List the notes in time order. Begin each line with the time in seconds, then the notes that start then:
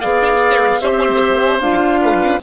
0.00 B3 G#4 D5 F5
0.80 C4 G4 C5 E5
1.60 D4 F4 F5
2.01 B4